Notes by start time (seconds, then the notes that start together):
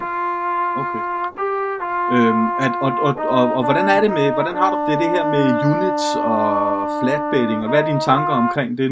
0.00 F4
1.37 G4
1.80 F4
3.17 D#4
3.60 D4
4.06 D#4
4.52 D4
7.65 D#4
8.14 F4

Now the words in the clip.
Okay. Øhm, at, og, og, og, og, hvordan er det med, hvordan har du det, det her med units og flatbedding, og hvad er dine tanker omkring det?